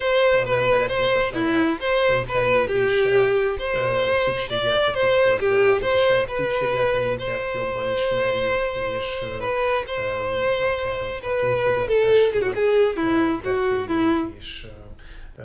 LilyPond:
\new Staff \with { instrumentName = "violin" } { \time 4/4 \tempo 4 = 134 c''4 b'4 c''4 e'4 | c''4 b'4 g'2 | c''2 d''4 c''4 | g'4 c''4 b'2 |
c''1~ | c''4 b'4 c''2~ | c''4 b'4. a'4 gis'16 fis'16 | gis'4 e'4 fis'4 e'4 | }